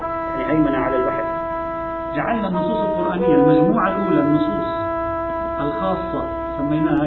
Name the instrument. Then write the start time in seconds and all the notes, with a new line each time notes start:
trombone
0.00 E4
2.52 D#4
3.16 B3
3.77 E4